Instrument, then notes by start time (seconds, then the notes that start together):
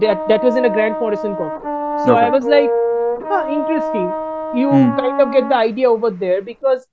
trombone
0.00 D#4
1.63 D4
2.40 A#3
3.21 D#4
4.80 C#4